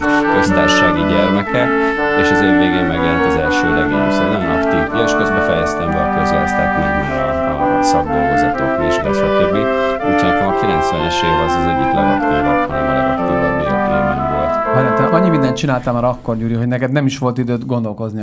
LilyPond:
<<
  \new Staff \with { instrumentName = "flute" } { \time 4/4 \tempo 4 = 123 a'4 d''4 e''2 | fis''1 | e''2 d''2~ | d''2~ d''8 e''4 g''8~ |
g''8 f''4 e''4 d''4 e''8~ | e''8 f''4 g''4 a''4 g''8~ | g''4 f''4 e''4 d''4~ | d''4 e''4 c''2 | }
  \new Staff \with { instrumentName = "oboe" } { \time 4/4 fis'8 g'8 a'4 b'4 a'4~ | a'2 cis''4 fis'4 | b'4 a'8 g'8 fis'2 | g'1~ |
g'8 a'4 g'8 a'8 b'4 c''8~ | c''8 d''4 c''2~ c''8~ | c''8 b'8 c''8 d''8 g'4 a'4 | g'8 f'8 e'2. | }
  \new Staff \with { instrumentName = "clarinet" } { \time 4/4 d'2. cis'4 | d'2 cis'4 d'4~ | d'4 cis'4 a2 | b2~ b8 c'4 d'8~ |
d'8 c'8 d'8 e'8 f'8 g'4.~ | g'8 a'4 g'4 f'4. | e'8 d'4. c'2 | b2 a2 | }
  \new Staff \with { instrumentName = "bassoon" } { \time 4/4 d8 e8 fis4 g4 a4 | d4 d'8 cis'8 b8 ais8 b8 a8 | g4 a4 d2 | g2~ g8 c'4 b8~ |
b8 a4 c'4 g4 c'8~ | c'8 d'4 e'4 f'4 c'8~ | c'8 g8 a8 b8 c'4 f4 | g4 gis4 a2 | }
>>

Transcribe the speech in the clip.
köztársasági gyermekek, és az év végén megjelent az első regényem, szóval nagyon aktív. Ja, és közben fejeztem be a közgáz, tehát ment már a, a szakdolgozatok, vizsga, stb. Úgyhogy nekem a 90-es év az az egyik legaktívabb, hanem a legaktívabb éven volt. Várjál, te annyi mindent csináltam már akkor, Gyuri, hogy neked nem is volt időt gondolkozni